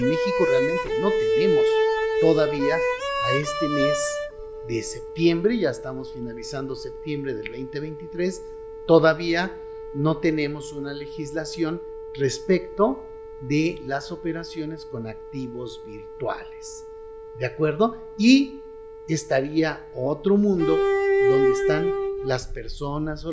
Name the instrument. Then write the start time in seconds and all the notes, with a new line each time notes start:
violin
0.00 B4
0.88 A4
2.58 B4
3.00 C#5
3.44 D5
4.29 A4
20.59 G4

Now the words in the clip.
en México realmente no tenemos todavía a este mes de septiembre, ya estamos finalizando septiembre del 2023, todavía no tenemos una legislación respecto de las operaciones con activos virtuales. ¿De acuerdo? Y estaría otro mundo donde están las personas o